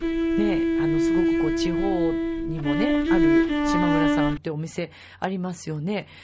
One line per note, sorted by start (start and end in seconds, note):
0.01 2.63 E4
2.63 3.06 D4
3.06 3.48 E4
3.48 4.36 D4